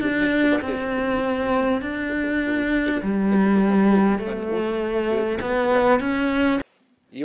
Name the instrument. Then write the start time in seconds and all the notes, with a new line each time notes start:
cello
0.00 D4
0.61 C4
1.81 D4
3.02 G3
4.18 A3
5.41 B3
5.99 C#4